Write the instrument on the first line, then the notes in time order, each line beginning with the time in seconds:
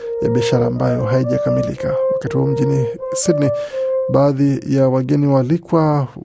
horn
0.00 A#4
0.75 D#5
0.98 C5
1.23 D5
1.76 C5
2.23 A#4
2.98 C5
3.22 D5
3.71 C5